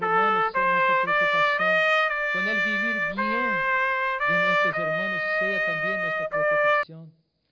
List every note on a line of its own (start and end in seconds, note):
0.01 0.53 A4
0.54 1.06 C5
1.06 1.58 D5
1.58 2.09 D#5
2.09 3.14 D5
3.17 4.19 C5
4.19 4.72 D5
4.72 6.30 D#5
6.31 6.83 D5